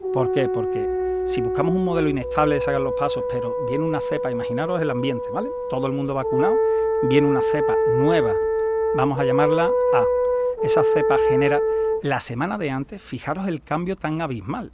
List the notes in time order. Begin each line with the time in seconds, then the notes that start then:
0.00 F#4
2.20 B4
6.21 A4
9.16 B4
10.57 A4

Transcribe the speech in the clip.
¿Por qué? Porque si buscamos un modelo inestable de sacar los pasos, pero viene una cepa, imaginaros el ambiente, ¿vale? Todo el mundo vacunado, viene una cepa nueva, vamos a llamarla A esa cepa genera la semana de antes, fijaros el cambio tan abismal.